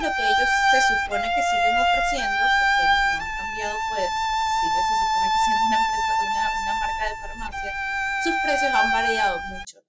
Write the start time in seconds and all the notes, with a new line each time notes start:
0.00 G5
1.11 F5
2.17 G5
3.19 A5
7.51 G5